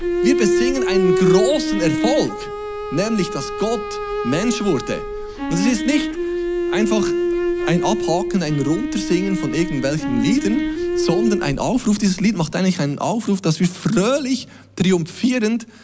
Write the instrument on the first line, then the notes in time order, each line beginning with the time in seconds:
viola
0.00 F4
0.74 F#4
1.49 D#4
2.28 G#4
5.38 C#4
5.73 D#4
6.14 F4
8.45 D#4
9.99 C#4
10.37 D#4
10.75 F4